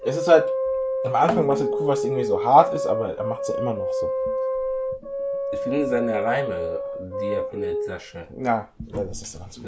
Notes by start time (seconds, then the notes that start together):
0.00 C5
1.24 G#4
2.49 C#5
3.16 C5
3.35 C#5
3.75 C5
5.02 C#5
7.10 C5
7.52 G#4